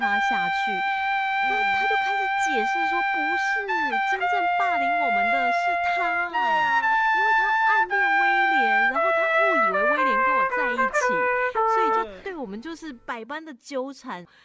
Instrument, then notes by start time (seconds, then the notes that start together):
trumpet
0.00 G5
3.67 A5
3.91 G5
4.20 F5
6.33 A#5
6.82 A5
7.89 G5
8.94 E5
9.72 D5
9.97 C5
10.50 B4
10.77 C5
10.92 D5
11.01 B4
11.55 A4